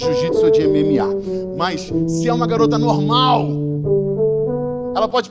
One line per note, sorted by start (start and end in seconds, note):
0.01 0.33 B3
0.34 0.61 A3
0.61 1.24 G3
1.24 1.88 F#3
1.90 2.54 E3
2.55 3.83 D3
3.84 4.16 G3
4.16 4.46 A3
4.46 5.10 B3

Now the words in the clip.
jiu-jitsu ou de MMA. Mas se é uma garota normal, ela pode